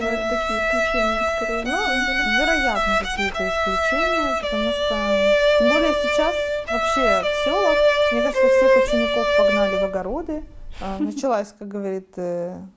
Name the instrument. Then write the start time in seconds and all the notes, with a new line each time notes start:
violin
0.00 E5
1.64 F#5
2.74 E5
3.04 F#5
3.16 G5
3.34 E5
4.42 D5
6.67 E5
7.22 D5
8.33 C5
8.88 D5